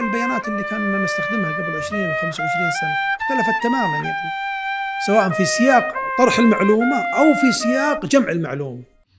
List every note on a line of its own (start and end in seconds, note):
0.00 0.42 C5
0.43 1.90 D5
1.90 2.33 D#5
2.37 2.74 F5
2.74 3.16 G5
3.19 3.60 A5
3.60 4.02 A#5
4.03 5.29 G5
5.29 5.93 D#5
5.93 6.78 C5
6.80 7.60 F5
7.60 8.02 D#5